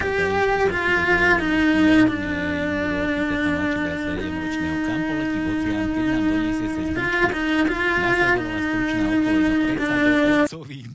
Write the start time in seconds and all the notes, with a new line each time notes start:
0.00 G4
0.69 F4
1.39 D#4
2.08 D4
4.20 D#4
6.96 F4
7.32 D#4
7.68 F4
8.37 D#4
9.78 D4